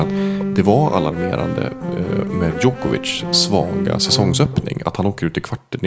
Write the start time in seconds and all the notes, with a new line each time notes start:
0.00 G3
0.90 C4
1.14 B3
1.35 C4
1.81 F3
2.05 G3
2.28 A3
2.52 B3
2.74 C4
3.20 F3
3.66 G3
4.08 C3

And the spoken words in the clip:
att det var alarmerande eh, med Djokovic svaga säsongsöppning. Att han åker ut i kvarten